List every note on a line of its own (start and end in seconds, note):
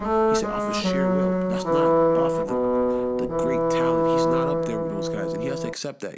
0.00 0.41 A3
0.42 0.83 G#3
0.83 1.63 F#3
1.63 2.45 E3
2.46 3.28 B2
3.28 5.73 E3